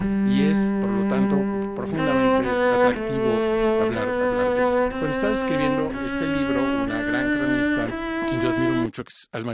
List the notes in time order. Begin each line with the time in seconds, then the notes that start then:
0.00 G3
1.97 C4
2.44 B3
2.94 A3
3.94 B3
4.91 C4
5.93 C#4
6.88 D4
7.89 E4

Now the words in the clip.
y es, por lo tanto, profundamente atractivo hablar, hablar de ella. Cuando estaba escribiendo este libro, una gran cronista quien yo admiro mucho, que es Alma